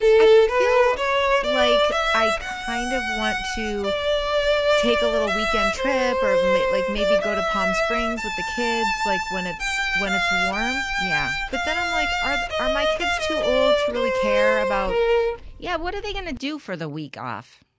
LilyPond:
\new Staff \with { instrumentName = "violin" } { \time 4/4 \tempo 4 = 125 a'4 b'4 cis''4 d''4 | e''4 fis''2. | d''2. e''4 | c''2~ c''8 d''8 e''4~ |
e''4 a''2. | g''4 f''4 g''2 | f''2 dis''4 f''8 dis''8 | d''4 c''2 ais'4 | }